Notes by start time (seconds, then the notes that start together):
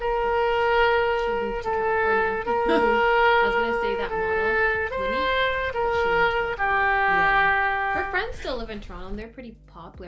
0.00 A#4
1.63 A4
2.45 A#4
4.09 A4
4.90 C5
5.73 A#4
6.58 G4